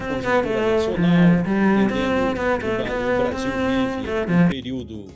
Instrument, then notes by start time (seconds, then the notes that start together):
cello
0.00 C4
0.24 B3
0.44 A3
0.97 F3
1.45 G3
1.89 C4
2.36 B3
2.61 A3
2.87 B3
3.32 C4
4.06 A3
4.27 F3